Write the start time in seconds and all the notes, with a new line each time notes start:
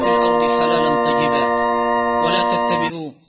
0.00 A#3 F4 D5 A#5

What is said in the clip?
fil ardi halalan tayyiba wa la tattabi'u